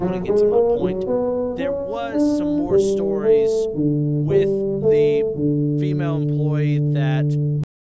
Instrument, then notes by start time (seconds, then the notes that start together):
tuba
0.00 F#3
0.27 G#3
0.52 A#3
0.81 F#3
1.06 B3
1.58 C#4
2.12 D4
2.69 G3
3.21 A3
3.74 D3
4.28 G3
4.82 A3
5.35 D3